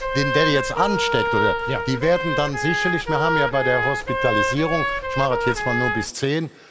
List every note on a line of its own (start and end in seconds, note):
0.00 0.75 C5
0.75 2.00 A#4
2.00 2.51 C5
2.52 3.03 G#4
3.06 3.52 A#4
3.52 4.02 G#4
4.06 4.56 C5
4.56 5.02 C#5
5.02 5.27 C5
5.30 5.55 A#4
5.55 6.06 G#4